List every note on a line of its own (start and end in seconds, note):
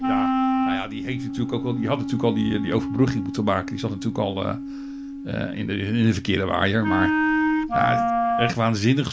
0.00 0.80 C4
0.80 6.80 C#4
6.81 7.67 D#4
7.68 8.52 A#3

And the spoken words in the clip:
ja, nou ja, die heeft natuurlijk ook al, die had natuurlijk al die, die overbrugging moeten maken. Die zat natuurlijk al eh, eh, in, de, in de verkeerde waaier. Maar ja, echt waanzinnig.